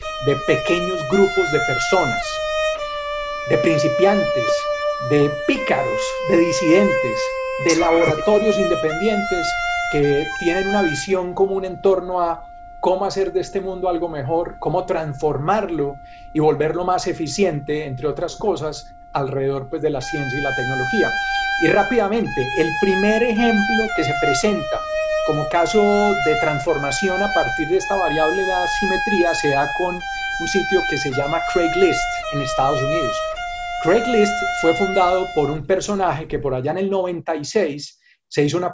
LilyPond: \new Staff \with { instrumentName = "violin" } { \time 4/4 \tempo 4 = 54 dis''4 f''4 dis''8 d''4.~ | d''4 c''2 dis''4 | f''4 g''4 f''2~ | f''1~ |
f''2 g''2 | gis''4 g''8 f''8 dis''4 f''4 | g''4 gis''2 g''4 | f''4 dis''4 f''2 | }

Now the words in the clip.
de pequeños grupos de personas, de principiantes, de pícaros, de disidentes, de laboratorios independientes que tienen una visión común en torno a cómo hacer de este mundo algo mejor, cómo transformarlo y volverlo más eficiente, entre otras cosas, alrededor pues, de la ciencia y la tecnología. Y rápidamente, el primer ejemplo que se presenta como caso de transformación a partir de esta variable la simetría se da con un sitio que se llama Craigslist en Estados Unidos. Craigslist fue fundado por un personaje que por allá en el 96 se hizo una